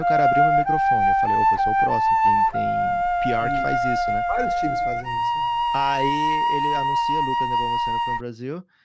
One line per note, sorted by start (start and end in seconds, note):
0.00 0.63 F5
0.64 1.25 G5
1.25 1.56 A5
1.57 1.87 G5
1.87 2.51 A5
2.52 5.03 F5
5.03 8.19 A#5